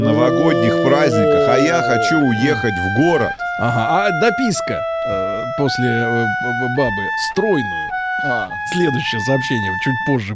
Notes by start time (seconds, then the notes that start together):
0.00 D5
1.11 E5
1.66 F5
2.22 G5
3.38 F5
4.53 E5
5.64 F#5
6.76 A5
7.34 G#5
7.90 F#5
8.48 G#5
9.03 A5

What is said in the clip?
новогодних праздниках, а я хочу уехать в город. Ага, а дописка э, после э, бабы стройную. А, Следующее сообщение чуть позже